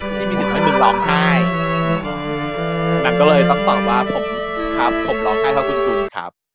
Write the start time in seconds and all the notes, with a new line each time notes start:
0.00 G3 G4 B4 D5
1.00 F3 C#5 E5
1.51 E3
2.03 D3 A4 D5 F5
2.56 E3
3.04 F3
3.56 G3
4.05 A3 E5
4.57 E4
5.08 A4 C#5
5.58 G4